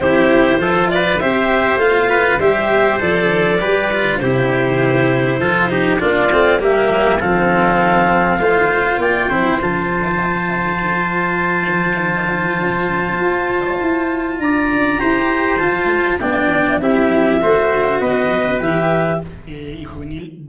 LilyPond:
<<
  \new Staff \with { instrumentName = "clarinet" } { \time 4/4 \tempo 4 = 100 c''4. d''8 e''4 f''4 | e''4 d''2 c''4~ | c''2 d''4 e''4 | f''2. g''4 |
a''1~ | a''1 | ais''2 a''4 g''4 | e''2 dis''4 e''4 | }
  \new Staff \with { instrumentName = "trumpet" } { \time 4/4 g'4 a'8 b'8 c''4. b'8 | c''2 b'4 g'4~ | g'4 a'8 g'8 f'4 g'4 | a'2 c''4 d''8 c''8~ |
c''1~ | c''1 | d''4 c''2 d''4 | g'4 c''4 b'2 | }
  \new Staff \with { instrumentName = "cello" } { \time 4/4 e'4 f'4 g'4 f'4 | g'4 a'4 g'8 f'8 e'4~ | e'4 f'8 dis'8 d'8 c'8 ais4 | c'2 f'4. e'8 |
f'1~ | f'1~ | f'4 g'4 f'4 d'4 | e'4 fis'2 g'4 | }
  \new Staff \with { instrumentName = "tuba" } { \time 4/4 c'4 f4 c'4 a4 | g4 f4 g4 c4~ | c4 f4 ais8 a8 g4 | f2 a4 ais8 c'8 |
f1~ | f2 f'4 e'4 | d'4 e'4 f'4 b4 | c'4 a4 b4 e4 | }
>>